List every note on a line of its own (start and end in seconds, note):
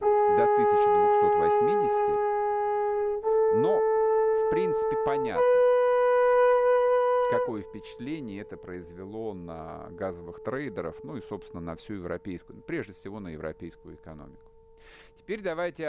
0.01 3.22 G#4
3.22 5.35 A4
5.35 7.49 B4
7.49 15.79 A4